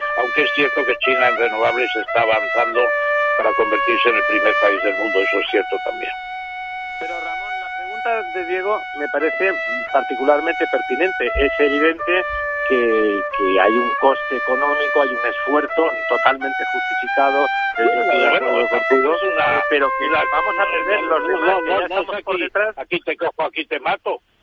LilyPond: \new Staff \with { instrumentName = "trumpet" } { \time 4/4 \tempo 4 = 88 d''4. e''8 fis''4 e''4 | d''4 cis''4 d''4 e''4 | fis''1~ | fis''4. e''4 fis''4.~ |
fis''8 e''4 d''2 cis''8~ | cis''8 d''2~ d''8 e''4 | fis''4 g''4 f''4 e''4 | d''4 c''2 b'4 | }